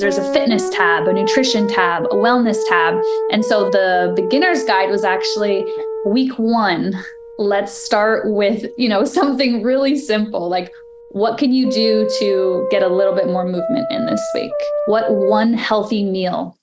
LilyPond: \new Staff \with { instrumentName = "horn" } { \time 4/4 \tempo 4 = 124 cis'4 fis'8 gis'8 a'4 ais'4 | b'4 a'2 b'4 | a'1~ | a'4 ais'2.~ |
ais'1~ | ais'1 | c''1 | e''2 d''4 c''4 | }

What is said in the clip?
there's a fitness tab, a nutrition tab, a wellness tab. And so the beginner's guide was actually week one. Let's start with, you know, something really simple like what can you do to get a little bit more movement in this week? What one healthy meal